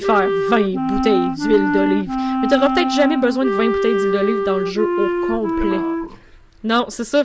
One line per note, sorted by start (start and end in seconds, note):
0.00 0.67 G4
0.72 1.36 C4
1.36 2.03 D4
2.04 3.39 C4
3.40 4.73 G4
4.73 5.40 F4
5.40 6.07 E4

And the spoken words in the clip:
faire 20 bouteilles d'huile d'olive. Mais t'auras peut-être jamais besoin de 20 bouteilles d'huile d'olive dans le jeu au complet. Vraiment pas. Non, c'est ça,